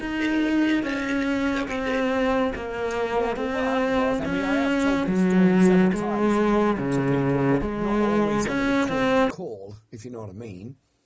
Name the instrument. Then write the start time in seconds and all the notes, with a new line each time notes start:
cello
0.00 D#4
0.83 C#4
1.67 C4
2.55 A#3
3.36 C4
4.25 C#4
5.06 F#3
5.92 G#3
6.77 C#3
7.61 G#3
8.48 C#4
8.88 C4